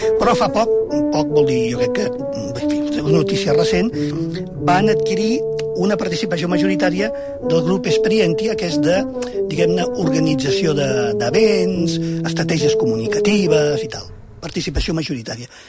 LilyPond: \new Staff \with { instrumentName = "tuba" } { \time 4/4 \tempo 4 = 138 a8 b8 cis'8 a8 d'4 a4 | b4 cis'4 d'4 g4 | a4 d8 e8 fis8 d8 a4~ | a2. d'4 |
cis'4 b4 a2 | d'8 c'8 b8 g8 a8 b8 c'4 | g4 gis4 a4 e4~ | e4 a4 gis4 a4 | }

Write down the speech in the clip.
Però fa poc, poc vol dir, jo crec que, és una notícia recent, van adquirir una participació majoritària del grup Experientia, que és de, diguem-ne, organització de- d'events, estratègies comunicatives i tal. Participació majoritària.